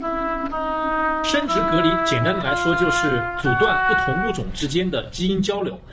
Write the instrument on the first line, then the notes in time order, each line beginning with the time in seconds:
oboe
0.00 E4
0.50 D#4
1.46 E4
2.44 F4
3.43 F#4